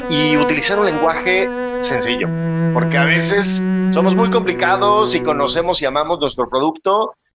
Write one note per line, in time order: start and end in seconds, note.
0.00 0.55 B3
0.55 1.10 A#3
1.11 2.22 B3
2.22 3.33 E3
3.35 4.44 F#3
4.44 5.56 B2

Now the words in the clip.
Y utilizar un lenguaje sencillo, porque a veces somos muy complicados y conocemos y amamos nuestro producto,